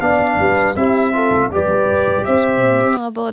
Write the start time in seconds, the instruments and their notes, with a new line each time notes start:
0.00 tuba B3, trombone D4, horn D5, trumpet F5
0.39 tuba G3, horn B4
0.75 tuba C4, trombone E4, horn G4, trumpet E5
1.13 trombone F4, horn A4
1.50 tuba G3, trombone G4, horn B4, trumpet D5
2.24 tuba C4, horn C5, trumpet E5